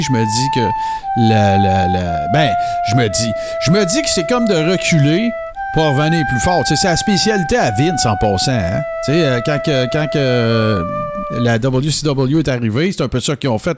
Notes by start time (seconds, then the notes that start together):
0.00 A5
1.01 G5
2.04 F5
3.04 E5
5.53 G5
7.51 F#5
8.51 E5
10.49 D5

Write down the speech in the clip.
Je me dis que la, la, la- ben, je me dis, je me dis que c'est comme de reculer pour revenir plus fort. Tu sais, c'est la spécialité à Vince en passant. Hein? Tu sais, euh, quand, euh, la WCW est arrivée, c'est un peu ça qu'ils ont fait.